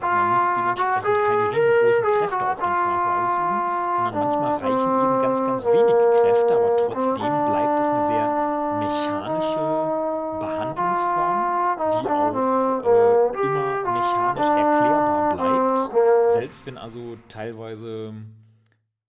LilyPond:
\new Staff \with { instrumentName = "trombone" } { \time 4/4 \tempo 4 = 117 f'4. fis'8 gis'4 ais'4 | gis'8 fis'8 f'2. | d'4 c'2 ais4~ | ais4. c'8 d'2~ |
d'2 dis'2~ | dis'4 f'2 dis'8 d'8 | c'4 ais4 g'4 f'4 | d'2 c'4 ais4 | }